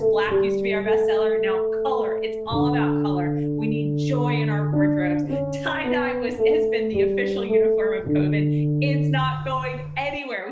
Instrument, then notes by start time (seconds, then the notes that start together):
tuba
0.00 A3
0.30 G3
0.84 A3
2.52 D3
4.72 D4
5.29 C#4
5.84 B3
6.38 A3
6.93 G3
7.48 A3
8.06 D3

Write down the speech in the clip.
Black used to be our bestseller. Now color. It's all about color. We need joy in our wardrobes. Tie dye was has been the official uniform of COVID. It's not going anywhere.